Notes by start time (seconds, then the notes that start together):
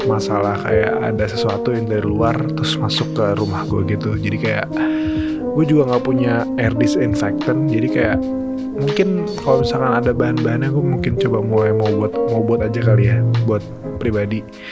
0.00 G3
0.66 A3
1.34 A#3
2.00 D#3
4.69 D#4
5.41 B3
6.06 C4
6.75 D4
7.40 D#4
8.08 C4
8.72 G#3
9.45 A#3
10.13 D#3
10.78 F3
11.15 G3
11.48 A3
12.12 A#3
12.81 A#2